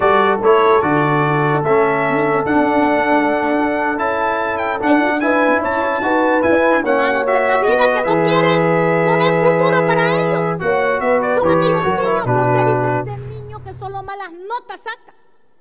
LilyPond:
<<
  \new Staff \with { instrumentName = "trumpet" } { \time 4/4 \tempo 4 = 147 d''4 cis''4 d''2 | e''2 fis''2~ | fis''4.~ fis''16 a''4. g''8 fis''16~ | fis''8. gis''4 a''2 gis''16~ |
gis''8. fis''4 e''4 dis''4 e''16~ | e''1~ | e''2 fis''4 e''8 d''8 | cis''2 b'2 | }
  \new Staff \with { instrumentName = "horn" } { \time 4/4 a'1~ | a'1~ | a'1~ | a'8. b'4 cis''4 b'4~ b'16~ |
b'8. cis''2 b'4~ b'16~ | b'1~ | b'2 cis''4 b'4~ | b'4 ais'4 fis'2 | }
  \new Staff \with { instrumentName = "trombone" } { \time 4/4 fis'4 e'4 fis'2 | cis'2 d'2~ | d'4.~ d'16 e'2 d'16~ | d'8. e'2 fis'4 e'16~ |
e'8. cis'4 fis'2 gis'16~ | gis'1~ | gis'2 fis'2 | g'4 fis'8 e'8 d'2 | }
  \new Staff \with { instrumentName = "tuba" } { \time 4/4 g4 a4 d2 | a2 d'2~ | d'4.~ d'16 cis'2 d'16~ | d'4.~ d'16 cis'4 dis'4 e'16~ |
e'8. ais2 b4 e16~ | e1~ | e2 ais4 b4 | e4 fis4 b,2 | }
>>